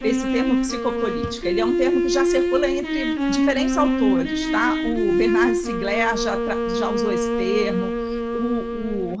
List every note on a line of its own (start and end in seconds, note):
0.01 0.69 C4
0.69 1.40 A#3
1.42 2.83 F4
2.83 3.16 D#4
3.16 3.52 C#4
3.55 4.24 C4
4.24 4.95 D#4
4.95 5.63 F4
5.63 9.15 A#3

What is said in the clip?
esse termo psicopolítica. Ele é um termo que já circula entre diferentes autores, tá? O Bernard Sigler já, já usou esse termo, o, o